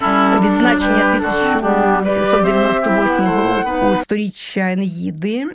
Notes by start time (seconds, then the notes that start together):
0.00 G3 C#4 E4 A4
0.39 D4
0.61 F#3
0.78 G3 G4 B4
1.18 D3 F#4 A4
1.41 C4
1.61 G3 B3 D4 G4
2.04 G4 B4 D5
2.41 C4 C5 E5
2.81 E4 G4
3.02 B3 F#5
3.24 A3 C5
3.63 B3 D#4 B4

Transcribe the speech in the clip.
відзначення 1898 року сторіччя Енеїди.